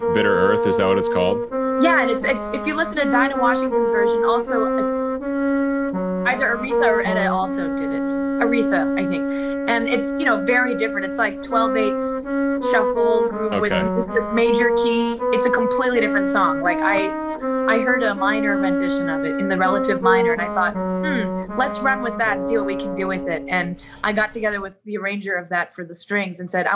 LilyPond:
\new Staff \with { instrumentName = "bassoon" } { \time 4/4 \tempo 4 = 81 ais2 c'4 gis4 | cis'8 c'8 ais4 c'4 cis'4 | fis8 gis8 ais8 fis8 cis'2~ | cis'2.~ cis'8 c'8~ |
c'8 cis'8 b8 ais8 gis8 fis8 gis8 ais8~ | ais8 b4 cis'4 dis'4 c'8~ | c'8 cis'2 c'8 ais8 gis8 | fis4 gis4 cis2 | }